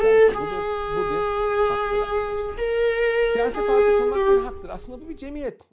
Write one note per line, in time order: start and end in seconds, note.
0.00 0.32 A4
0.33 2.57 G#4
2.57 3.53 A#4
3.54 4.14 G#4
4.14 4.46 G4